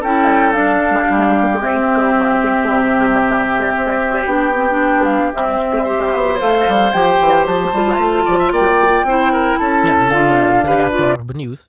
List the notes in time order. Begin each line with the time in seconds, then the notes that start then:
0.00 C#4 E4 A4 G5
0.52 D4 F5
1.09 G3 G4
1.59 C4 E5
2.68 C3
3.76 C4
4.26 B3 D4 G5
4.55 C4
4.70 D4
5.04 F5
5.33 C4 E5
5.83 G4 C5
6.14 B3
6.38 A3 A4 F5
6.67 G3
6.92 F3 G4 G5
7.20 E3
7.46 F3 A5
7.72 G3 F4
7.97 A3
8.25 F3 D5
8.38 E5
8.51 A#3 D5 G5
9.03 C4 E4 C5
9.32 A#4
9.58 C#4 A4 A5
10.10 D4 F4 F5
10.65 G4 B4
10.90 F4 D5